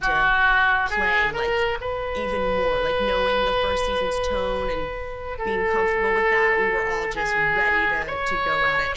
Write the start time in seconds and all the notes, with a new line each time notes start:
0.01 F#4
0.90 G#4
1.33 A#4
1.81 B4
5.38 A4
7.15 G#4
8.07 C#5